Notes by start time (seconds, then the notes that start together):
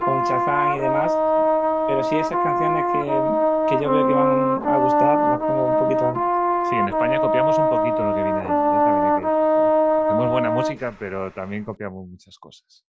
0.00 F4
0.78 D#4
2.31 F4
3.07 D#4
3.83 C4
4.63 D4
5.39 D#4
6.14 F4
6.90 D#4
8.47 D4
9.22 D#4